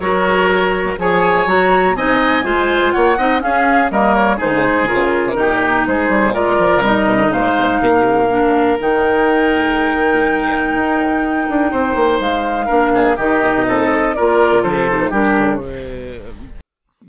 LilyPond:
<<
  \new Staff \with { instrumentName = "flute" } { \time 4/4 \tempo 4 = 123 cis''2 gis''4 ais''4 | gis''2 fis''4 f''4 | dis''8 cis''8 c''4 ais'2 | c''4 d''4 dis''4 f''4~ |
f''2 g''2~ | g''1~ | g''4 f''2 dis''4~ | dis''4 d''4 c''4 ais'4 | }
  \new Staff \with { instrumentName = "oboe" } { \time 4/4 ais'2 cis''2 | dis''4 c''4 cis''8 dis''8 gis'4 | ais'4 gis'2 g'4 | gis'4 ais'2 c''4 |
ais'1~ | ais'1 | c''2 ais'8 gis'8 g'4 | a'4 ais'4 a'4 g'4 | }
  \new Staff \with { instrumentName = "clarinet" } { \time 4/4 fis'2 gis'4 fis'4 | dis'4 f'4. dis'8 cis'4 | ais4 dis'4 f'4 dis'4~ | dis'4 f'4 dis'2~ |
dis'4 d'4 dis'2~ | dis'1~ | dis'2 d'4 dis'4~ | dis'4 f'4. dis'8 d'4 | }
  \new Staff \with { instrumentName = "bassoon" } { \time 4/4 fis2 f4 fis4 | c'4 gis4 ais8 c'8 cis'4 | g4 gis4 cis4 dis4 | gis8 g8 gis8 f8 g4 gis4 |
ais2 dis2~ | dis2 dis'4. d'8 | c'8 ais8 gis4 ais4 dis4 | c'4 ais4 f4 g4 | }
>>